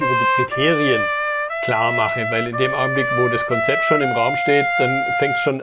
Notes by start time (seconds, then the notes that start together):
0.00 C5
0.50 D5
1.49 E5
2.52 D5
3.50 E5
4.00 F5